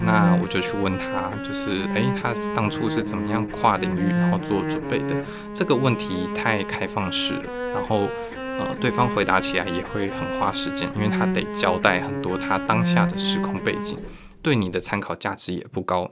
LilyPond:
\new Staff \with { instrumentName = "cello" } { \time 4/4 \tempo 4 = 137 f4 ais4 c'4 cis'4 | g4 gis4 dis4 gis,4 | gis8 fis8 f4 dis4 cis4 | gis1 |
cis'4 b4 ais4 c'4 | gis4 cis'4 c'8 ais8 c'4 | cis'4 fis4 gis4 cis4 | cis'4 f4 g4 gis4 | }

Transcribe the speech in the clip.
那我就去问他，就是诶，他当初是怎么样跨领域然后做准备的？这个问题太开放式了，然后呃，对方回答起来也会很花时间，因为他得交代很多他当下的时空背景，对你的参考价值也不高。